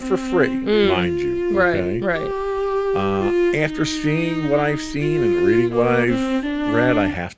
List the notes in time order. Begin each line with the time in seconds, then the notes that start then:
0.00 C4
0.72 F4
2.13 G4
3.20 F4
3.55 D#4
5.00 F4
5.71 A#3
6.07 C4
6.43 D4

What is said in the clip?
for free, mind you. Okay? Right. Right. Uh, after seeing what I've seen and reading what I've read, I have